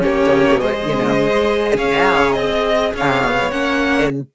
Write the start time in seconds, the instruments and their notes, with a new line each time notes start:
0.00 cello A#3, viola C#4, violin G4 C#5
0.58 cello G#3, viola G#4, violin C5 D#5
1.77 cello C#4, violin C#5 F5
2.32 cello C4, violin D#5
2.93 cello C#4, violin C#5 F5
3.24 cello B3
3.51 cello A#3, viola C#4, violin F#5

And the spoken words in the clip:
it, don't do it, you know. Mm-hmm. And now, um, and